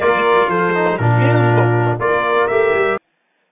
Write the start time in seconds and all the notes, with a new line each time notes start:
0.00 A#3 F4 A#4 D5
0.47 F3 A4 C5
0.74 D#4
0.97 A#2 D4 F4 A#4
1.99 A#3 F4 A#4 D5
2.47 A3 G4 E5
2.74 G3